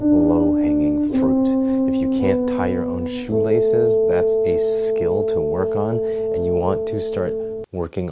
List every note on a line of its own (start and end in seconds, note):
0.00 1.09 D4
1.12 2.20 C4
2.20 3.29 B3
3.30 7.64 A3